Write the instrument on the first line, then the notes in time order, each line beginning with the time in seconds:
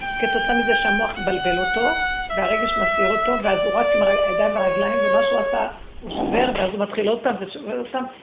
violin
0.00 G5
1.16 F#5
2.29 E5
3.43 D5
4.56 C#5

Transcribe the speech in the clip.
כתוצאה מזה שהמוח מבלבל אותו, והרגש מסעיר אותו, ואז הוא רץ עם הידיים והרגליים, ומה שהוא עשה הוא שובר, ואז הוא מתחיל פעם ושובר פעם,